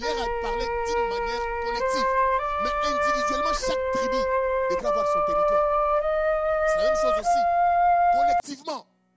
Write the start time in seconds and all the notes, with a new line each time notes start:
0.01 A#4
1.79 C5
2.38 D5
3.61 C5
4.83 D5
6.01 D#5
7.23 F5